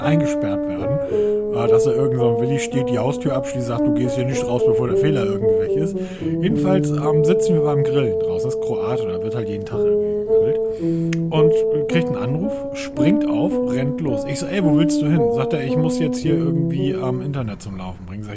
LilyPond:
\new Staff \with { instrumentName = "tuba" } { \time 4/4 \tempo 4 = 111 d'4. cis'8 gis4 a4 | ais4 b4 cis'4 d'8 cis'8 | b8 a8 g4 a8 g8 fis8 e8 | d4 a2.~ |
a2 gis4 a4 | e4 a4 b4 cis'4 | d'4 b4 cis'4 d'4 | ais4 b4 e4 fis4 | }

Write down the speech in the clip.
eingesperrt werden, äh, dass er irgend so ein Willi steht, die Haustür abschließt, sagt, du gehst hier nicht raus, bevor der Fehler irgendwie weg ist. Jedenfalls ähm, sitzen wir beim Grillen draußen. Das ist Kroate, da wird halt jeden Tag irgendwie gegrillt und kriegt einen Anruf, springt auf, rennt los. Ich so, ey, wo willst du hin? Sagt er, ich muss jetzt hier irgendwie am ähm, Internet zum Laufen bringen. Sag